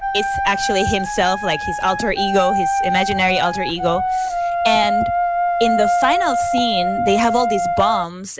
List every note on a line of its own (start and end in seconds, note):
0.00 1.03 G5
1.03 2.10 G#5
2.15 3.19 G5
3.19 3.44 F#5
3.44 3.71 G#5
3.76 4.29 F#5
4.29 8.04 F5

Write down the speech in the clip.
is actually himself, like his alter ego, his imaginary alter ego, and in the final scene, they have all these bombs,